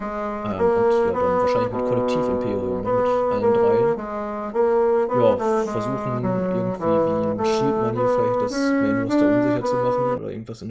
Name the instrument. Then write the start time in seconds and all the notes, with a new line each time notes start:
bassoon
0.00 G#3
0.58 A#3
1.13 B3
1.70 B2
2.84 B3
3.40 A#3
3.96 G#3
4.53 A#3
5.08 B3
5.38 A3
5.64 G#3
6.22 F#3
6.78 E3
7.37 A3
7.94 B3
8.50 C#4
9.07 D4
9.60 B3